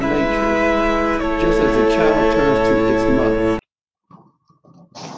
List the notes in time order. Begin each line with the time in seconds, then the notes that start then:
0.00 G#3 E4 B4 E5
1.19 A3 A4 C#5
2.38 A2